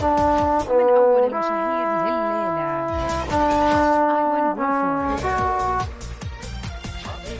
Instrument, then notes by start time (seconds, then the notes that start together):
trombone
0.00 D4
0.66 B3
1.31 E4
3.30 D4
4.56 C#4
5.22 F#4